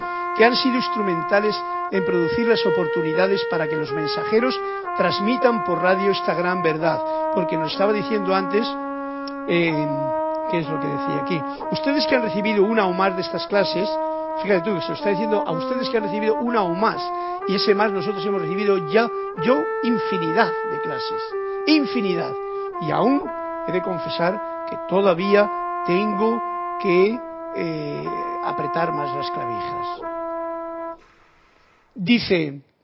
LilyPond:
\new Staff \with { instrumentName = "trombone" } { \time 4/4 \tempo 4 = 62 f'2 ais'2 | gis'8 g'8 f'2 dis'4 | cis'2 dis'4 cis'4 | dis'4 e'4 dis'4 e'8 d'8 |
c'8 d'8 e'8 f'8 g'2 | a'2 g'4. f'8 | e'2 f'2 | e'4 f'2 e'4 | }